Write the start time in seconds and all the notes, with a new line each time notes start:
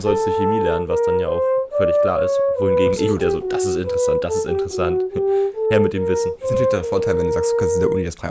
0.03 A4
0.88 A#4
1.24 C5
1.71 D5
2.13 C#5
2.55 B4
2.96 A4
3.19 G4
3.40 F#4
3.84 B4
4.26 A4
4.47 G4
4.69 F#4
5.10 G4
5.53 A4
5.93 A#4
6.40 C5
6.80 A#4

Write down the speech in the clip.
sollst du Chemie lernen, was dann ja auch völlig klar ist? Wohingegen ich, Absolut. der so, das ist interessant, das ist interessant. Her mit dem Wissen. Das ist natürlich der Vorteil, wenn du sagst, du kannst in der Uni das frei